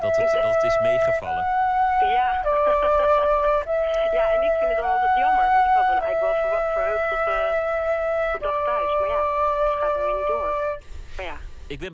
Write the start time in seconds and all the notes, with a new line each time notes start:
0.00 E5
1.23 F#5
2.44 D5
3.65 E5
4.82 F#5
6.00 E5
8.41 D5